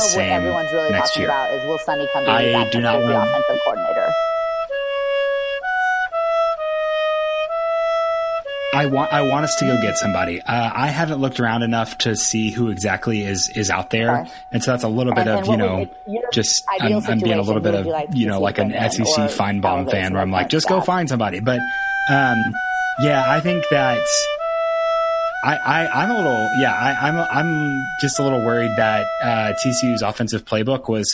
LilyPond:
\new Staff \with { instrumentName = "clarinet" } { \time 4/4 \tempo 4 = 64 dis''2 cis''4 d''4 | e''4 cis''4 fis''8 e''8 dis''4 | e''4 cis''8 dis''8 e''4 fis''4~ | fis''1~ |
fis''1~ | fis''2. g''4 | fis''8 e''8 d''4 e''4 fis''4~ | fis''2 e''2 | }